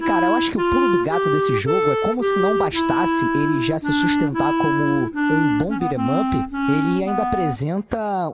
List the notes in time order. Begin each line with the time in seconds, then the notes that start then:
0.00 E4
0.55 F4
1.08 G4
1.63 A4
2.19 G4
2.71 E4
3.80 D4
4.31 E4
5.12 D4
5.66 C#4
5.79 B3
5.95 C4
6.49 C#4
7.02 B3